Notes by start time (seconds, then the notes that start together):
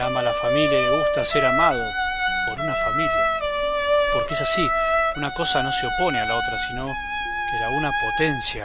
0.01 D5
1.30 E5
1.71 F#5
2.57 E5
3.40 D5
4.29 E5
5.14 F#5
6.86 G#5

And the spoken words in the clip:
ama a la familia y le gusta ser amado por una familia. Porque es así, una cosa no se opone a la otra, sino que la una potencia